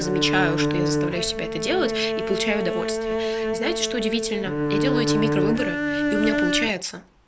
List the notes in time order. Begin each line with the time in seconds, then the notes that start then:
0.00 D3
1.13 A3
4.45 D3
5.56 D4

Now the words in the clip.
замечаю, что я заставляю себя это делать и получаю удовольствие. И знаете, что удивительно? Я делаю эти микровыборы, и у меня получается